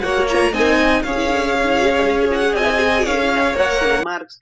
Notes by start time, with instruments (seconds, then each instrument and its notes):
0.00 cello A#3, viola F#4, violin C#5 F#5
0.28 viola F4, violin A#5
0.52 cello C4, viola D#4, violin D#5 G#5
1.02 cello C#4, viola G#4, violin C#5 F5
2.32 violin F#5
2.54 cello C4, violin D#5 G#5
3.04 cello C#4, violin C#5 F5
3.54 cello A#3, viola A#4, violin F#5